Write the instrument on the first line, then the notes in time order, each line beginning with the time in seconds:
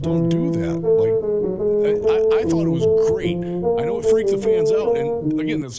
tuba
0.02 E3
0.82 A3
1.21 G#3
1.42 F#3
1.58 G#3
2.02 A3
2.43 E3
2.79 A3
3.23 F3
3.62 A#3
4.02 A3
4.22 G3
4.42 A3
4.83 A#3
5.21 D#3